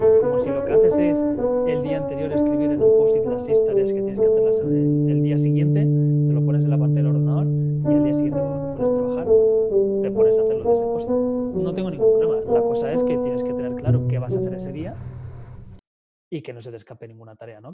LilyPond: \new Staff \with { instrumentName = "tuba" } { \time 4/4 \tempo 4 = 130 a8 b8 cis'8 a8 d'4 b4 | cis'4 d'4 a4 b8 a8 | g4 a4 d2~ | d1~ |
d4 d'4 cis'4 b4 | a4 g4 a4 ais4 | b4 fis4 a4 ais4 | b2 b,4 fis4 | }